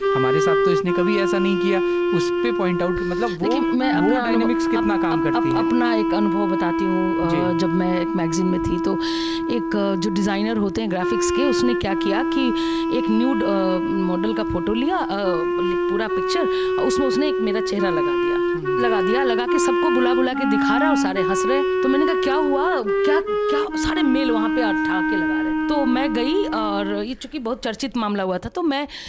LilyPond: \new Staff \with { instrumentName = "clarinet" } { \time 4/4 \tempo 4 = 71 g'4 f'2. | e'8 d'8 e'2.~ | e'1~ | e'4 f'4 e'2~ |
e'2 f'4 fis'4~ | fis'4 f'4 fis'4 f'4 | cis'4 fis'2 g'8 gis'8 | dis'1 | }